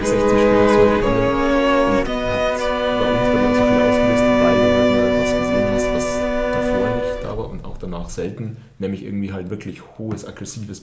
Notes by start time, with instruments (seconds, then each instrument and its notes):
0.00 cello G#3, viola D#4, violin G#4 B4
1.01 cello A#3, viola C#4, violin C#5
1.55 violin F#4
2.05 cello B3, viola B3, violin D#5
2.60 violin D5
4.13 cello B2
6.20 cello B3